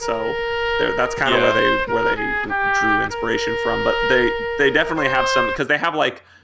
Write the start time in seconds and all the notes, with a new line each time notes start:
0.00 A#4
1.25 C5
1.88 A#4
2.16 G#4
2.49 G4
3.09 A#4
4.96 C5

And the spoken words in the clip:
So there, that's kind of Yeah. where they where they drew inspiration from. But they they definitely have some because they have like